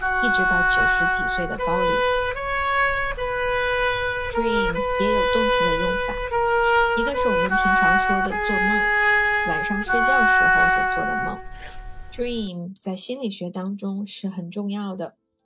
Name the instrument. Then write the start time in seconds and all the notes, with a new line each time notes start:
oboe
0.00 F#4
1.58 B4
2.34 C#5
3.17 B4
4.33 A#4
4.74 B4
6.31 A#4
7.13 B4
7.49 F#4
8.30 G#4
9.86 F#4